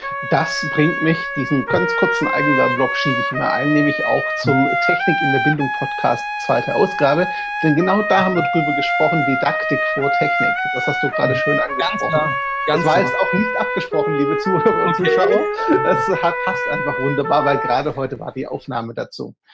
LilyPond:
\new Staff \with { instrumentName = "trumpet" } { \time 4/4 \tempo 4 = 108 cis''2. ais'4 | c''4 cis''4 dis''2 | f''4 g''4 gis''2~ | gis''2 dis''4 f''4~ |
f''4 dis''4 f''4 fis''4 | dis''4 cis''2 b'4~ | b'4 gis'4 a'4 fis'8 gis'8 | a'4 b'2 a'4 | }